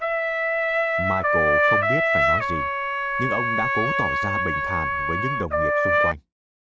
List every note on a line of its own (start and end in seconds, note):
0.00 1.22 E5
1.22 1.82 D5
1.82 2.40 E5
2.40 5.46 C#5
5.51 6.12 D5